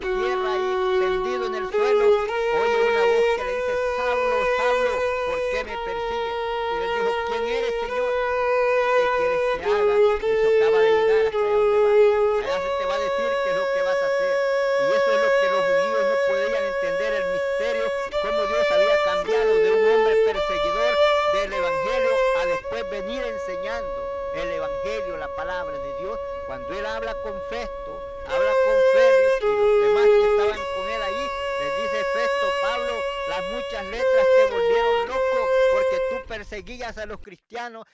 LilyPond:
\new Staff \with { instrumentName = "violin" } { \time 4/4 \tempo 4 = 53 fis'4. gis'8 ais'4 b'4~ | b'4 ais'2 b'4~ | b'8 gis'8 a'4 gis'4 cis''4~ | cis''1 |
d''4 a'4 d''4 c''4 | cis''1~ | cis''4 c''4 gis'4 cis''4~ | cis''2 c''8 ais'8 c''4 | }